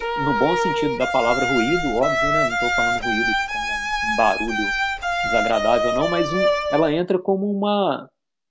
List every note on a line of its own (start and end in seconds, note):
0.00 1.00 A#4
1.00 2.00 F5
2.02 2.50 E5
2.50 3.00 F5
3.01 3.47 G5
3.47 4.47 G#5
4.48 4.98 G5
5.02 5.51 F5
5.51 6.00 D#5
6.00 7.00 D5